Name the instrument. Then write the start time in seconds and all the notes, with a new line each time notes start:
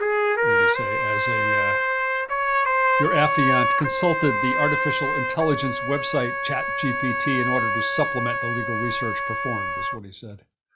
trumpet
0.00 G#4
0.36 A#4
0.74 C5
2.29 C#5
2.65 C5
3.04 C#5
3.84 C5
5.39 C#5